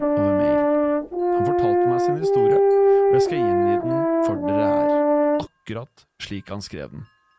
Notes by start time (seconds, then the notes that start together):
0.00 D4
1.11 F4
2.19 G4
3.26 F4
3.80 E4
4.35 D4